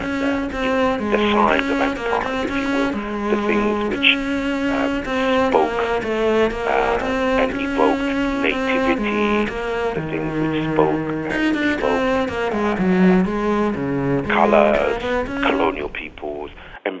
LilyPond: \new Staff \with { instrumentName = "cello" } { \time 4/4 \tempo 4 = 122 cis'4 c'4 gis4 cis'4 | ais8 c'8 cis'4 gis2 | cis'2~ cis'16 c'4 ais8.~ | ais16 a4 ais4 c'4 cis'8.~ |
cis'4~ cis'16 c'4 gis4 ais8.~ | ais16 dis2~ dis8. dis'8 d'8 | c'4 ais8 gis8 fis4 gis4 | cis4 gis4 ais8 b8 cis'4 | }